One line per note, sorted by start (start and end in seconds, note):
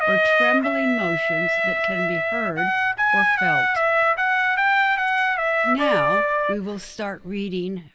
0.00 0.60 D#5
0.63 2.54 E5
2.55 2.96 F#5
2.97 3.37 G#5
3.37 3.75 F#5
3.75 4.15 E5
4.17 4.57 F#5
4.57 4.97 G5
4.97 5.37 F#5
5.37 5.77 E5
5.78 6.59 D5